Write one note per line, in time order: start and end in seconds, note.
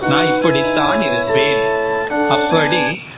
0.00 0.41 D#4
0.00 0.40 F#4
0.00 0.82 B4
0.00 0.41 F#5
0.40 2.08 E4
0.40 0.62 E4
0.40 1.25 G#5
0.63 0.84 D#4
0.82 1.05 C#4
0.82 2.08 C#5
1.05 1.26 B3
1.26 2.10 A3
1.26 2.09 A5
2.08 2.92 D4
2.08 2.28 D4
2.08 2.50 A4
2.08 2.50 F#5
2.28 2.49 C#4
2.49 2.91 B3
2.49 2.92 B4
2.49 2.92 G#5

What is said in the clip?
நான் இப்படித்தான் இருப்பேன். அப்படி